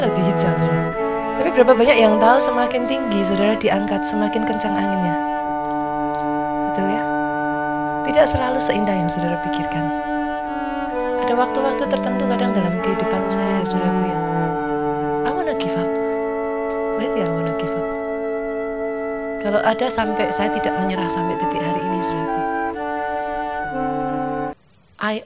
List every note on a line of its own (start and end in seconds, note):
0.00 0.91 E3
0.00 0.92 B3
0.00 0.91 G#4
0.00 1.82 E5
0.91 1.84 A3
0.91 1.80 C#4
0.91 1.82 A4
1.80 2.71 D4
1.80 2.72 B4
1.80 2.69 D5
1.86 2.75 B3
2.69 3.63 C#4
2.69 3.63 E4
2.69 10.91 A4
2.69 3.60 E5
3.63 5.45 D4
3.63 12.73 D4
3.63 11.80 F#5
5.48 9.09 D3
9.09 10.45 D4
10.47 10.90 C#4
10.90 11.36 B3
10.90 12.73 B4
11.37 11.82 A3
11.80 12.71 G3
11.80 13.61 E5
12.71 13.17 A3
12.71 13.64 C#4
12.71 24.53 A4
13.20 13.63 G3
13.63 14.09 F#3
13.63 15.45 D4
13.63 15.45 F#5
14.11 14.55 E3
14.55 15.45 D3
15.45 19.99 A3
15.45 19.99 C#4
15.45 20.00 E5
19.99 20.90 D4
19.99 20.92 D4
19.99 20.91 F#5
20.92 22.74 C#4
20.92 21.37 E4
20.92 22.27 A5
21.37 21.83 D4
21.84 22.74 E4
22.27 22.72 G5
22.73 23.64 D4
22.73 23.65 D4
22.73 24.53 F#5
23.64 24.53 D3
23.64 24.53 C4